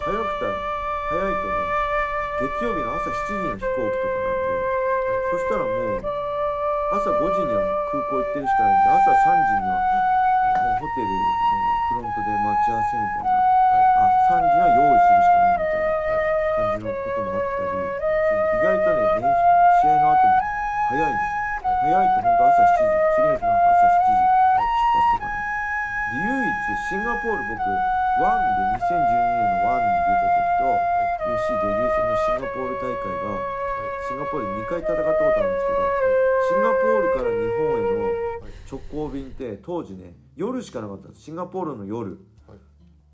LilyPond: \new Staff \with { instrumentName = "flute" } { \time 4/4 \tempo 4 = 50 d''2. c''4~ | c''4 d''2 g''4 | fis''4 ais''4 gis''4 fis''4 | f''4 dis''4 cis''4 dis''4 |
f''8 fis''8 gis''4 fis''8 f''8 dis''8 f''8 | fis''8 ais''8 gis''2 fis''4 | f''2 dis''4 cis''4~ | cis''4 dis''8 cis''8 c''4 ais'4 | }